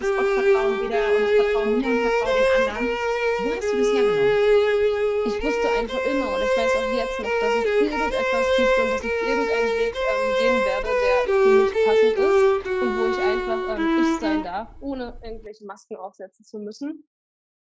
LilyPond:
\new Staff \with { instrumentName = "violin" } { \time 4/4 \tempo 4 = 133 g'2 gis'2 | ais'4 c''4 ais'2 | gis'1 | ais'4 c''2. |
ais'4 gis'8 ais'8 c''2 | ais'2 c''2 | b'4 g'4 a'4 g'4 | fis'2~ fis'8 e'4 dis'8 | }